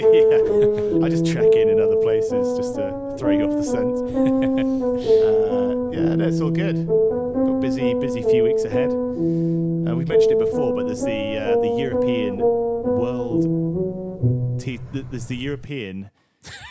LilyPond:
\new Staff \with { instrumentName = "tuba" } { \time 4/4 \tempo 4 = 131 a4 gis4 e4 a4~ | a4 b4 cis'4 d'4 | b4 c'4. b8 a4 | b4 e2 a8 b8 |
c'4 b4 a4 b4 | e2 a4 b4 | cis'4 ais4 b4 ais4 | b4 e4 fis4 b,4 | }